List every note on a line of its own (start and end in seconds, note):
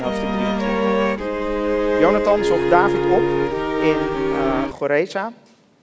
0.00 1.17 G3
0.00 1.18 A#3
0.00 1.17 A#4
0.00 0.58 D#5
0.58 1.17 C#5
1.17 2.35 G#3
1.17 2.37 D#4
1.17 3.50 G#4
1.17 2.36 C5
2.36 3.53 C#3
2.36 3.50 F4
2.36 4.72 A#4
3.50 4.70 D#3
3.50 4.09 D#4
3.50 4.68 G4
4.12 4.71 C#4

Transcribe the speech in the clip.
hoofdstuk 23. Jonathan zocht David op in uh, Goreza